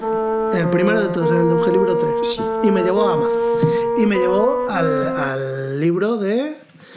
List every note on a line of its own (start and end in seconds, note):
0.00 0.58 A3
0.61 1.19 F3
1.19 2.35 A#3
2.36 2.93 A3
2.93 4.10 A#3
4.11 4.69 B3
4.72 5.29 C4